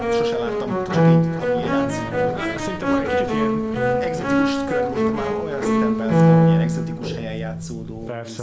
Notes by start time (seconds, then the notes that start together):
0.00 A#3
0.46 G#3
0.68 F#3
0.93 E3
1.39 B3
1.66 C#4
1.89 D#4
2.12 B3
2.39 E4
2.57 D#4
2.81 C#4
3.06 B3
3.28 A3
3.74 B3
4.22 C#4
4.68 B3
4.95 A3
5.15 G#3
5.63 A3
6.09 E3